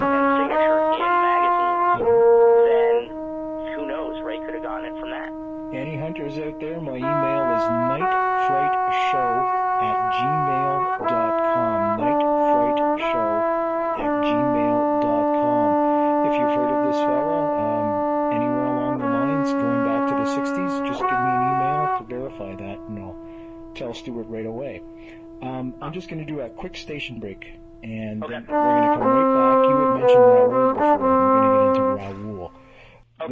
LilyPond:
\new Staff \with { instrumentName = "trombone" } { \time 4/4 \tempo 4 = 60 cis'8 dis'8 f'4 ais4 dis'4~ | dis'2. e'4 | fis'2. e'4 | d'4 e'4 d'2~ |
d'2. cis'4~ | cis'4 fis'4 e'2~ | e'1~ | e'8 d'8 c'4 b8 c'16 d'16 c'4 | }